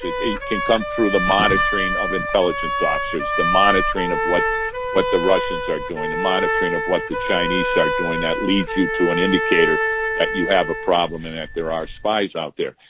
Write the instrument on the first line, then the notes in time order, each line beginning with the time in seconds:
oboe
0.00 B4
0.40 C#5
0.79 D5
2.39 C#5
3.18 D5
3.95 A4
4.72 B4
5.95 A4
7.11 B4
8.66 A4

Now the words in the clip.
It, it can come through the monitoring of intelligence officers, the monitoring of what what the Russians are doing, the monitoring of what the Chinese are doing. That leads you to an indicator that you have a problem and that there are spies out there.